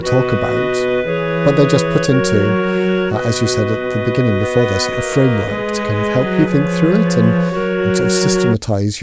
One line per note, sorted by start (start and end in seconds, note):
0.00 1.04 B2
0.00 1.03 F#4
0.00 2.09 B4
0.00 1.06 D#5
1.04 2.07 E3
1.04 2.07 G#4
1.04 3.12 C#5
2.09 3.11 F#3
2.09 5.44 F#4
2.09 3.12 A#4
3.11 4.40 B2
3.11 7.53 B4
3.11 6.48 D#5
4.40 4.91 B3
4.95 5.46 A#3
5.44 6.22 G#3
5.44 7.51 G#4
6.22 6.48 F#3
6.48 7.52 F3
6.48 8.55 C#5
7.51 8.55 F#3
7.51 8.54 F#4
7.51 8.55 A#4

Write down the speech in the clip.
talk about, but they're just put into, uh, as you said at the beginning before this, a framework to kind of help you think through it and, and sort of systematize